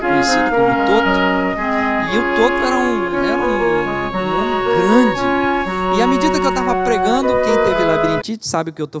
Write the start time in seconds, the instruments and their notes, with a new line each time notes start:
0.00 bassoon C#4, clarinet F4, oboe G#4, flute F5
0.25 bassoon C4, clarinet D#4
0.50 bassoon A#3, clarinet C#4, oboe A#4
0.77 bassoon G#3
1.04 bassoon F#3, flute D#5
1.55 bassoon G#3, clarinet C4, oboe G#4
2.06 bassoon C#3, clarinet F4, flute C#5
3.09 bassoon C#4, oboe C#5, flute G#5
3.40 bassoon B3
3.58 bassoon A#3
3.85 bassoon G#3
4.12 bassoon F#3, clarinet F#4, flute A#5
4.35 bassoon G#3
4.64 bassoon A#3
4.88 bassoon B3
5.14 bassoon C#4, clarinet F4, flute G#5
5.65 bassoon F#3, clarinet F#4, flute A#5
6.68 flute F#5
7.20 bassoon B3, oboe B4, flute D#5
7.45 bassoon A#3
7.69 bassoon G#3, clarinet G#4, flute E5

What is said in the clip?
conhecido como Toto. E o Toto era um, era um, um homem grande. E à medida que eu estava pregando, quem teve labirintite sabe o que eu estou